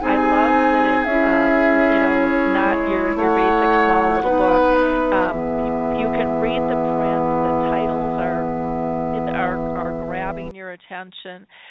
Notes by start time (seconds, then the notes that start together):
0.00 C4 D#4 G#4 G#5
1.04 C#4 E4 E5
2.13 C#5
2.64 G#3
3.15 A3 C#5 F#5
4.21 B3 D#4 B4
4.74 E5
5.27 E3 B3 G#4